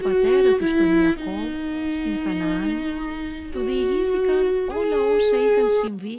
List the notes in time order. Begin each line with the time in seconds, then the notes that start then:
0.00 F#4
0.59 E4
1.16 D#4
3.53 F#4
4.70 G#4